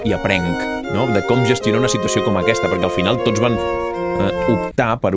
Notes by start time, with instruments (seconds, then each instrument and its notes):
0.00 tuba A#3, horn C#4, saxophone A#4, violin F#5
0.43 tuba C4, horn D#4
0.81 tuba C#4, horn F4, saxophone G#4, violin F5
1.20 horn G4, saxophone A#4
1.59 tuba G#3, horn G#4, saxophone C5, violin D#5
1.98 horn F#4
2.36 tuba A3, horn F4, violin F5
2.78 violin D#5
3.17 tuba A#3, violin C#5
3.52 saxophone A#4
3.93 tuba F3, violin C5
4.32 saxophone A4
4.51 horn D#4